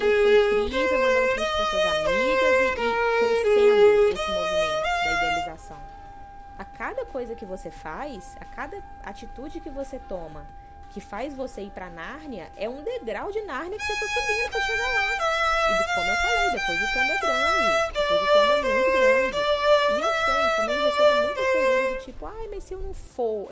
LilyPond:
\new Staff \with { instrumentName = "violin" } { \time 4/4 \tempo 4 = 87 gis'4 c''4 dis''4 c''4 | ais'4 gis'4 dis''4 f''4 | g''1~ | g''1~ |
g''1 | gis''4 g''4 e''4 f''4 | g''4 e''4 d''4 c''4 | d''4 e''4 d''4 c''4 | }